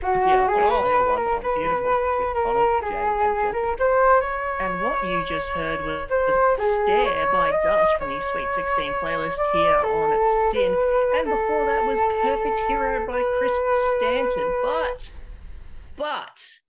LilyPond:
\new Staff \with { instrumentName = "flute" } { \time 4/4 \tempo 4 = 128 fis'4 gis'8 b'4 ais'8 b'4~ | b'4 ais'4 gis'4. ais'8 | c''4 cis''2.~ | cis''4 c''4 gis'4 cis''4 |
dis''4 cis''2. | d''4 a'4. b'4. | a'1 | b'1 | }